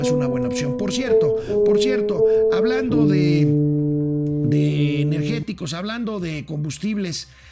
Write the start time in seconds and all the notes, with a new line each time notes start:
0.00 B3
1.06 A3
1.48 G#3
2.15 A3
2.89 D3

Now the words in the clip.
es una buena opción. Por cierto, por cierto, hablando de de energéticos, hablando de combustibles,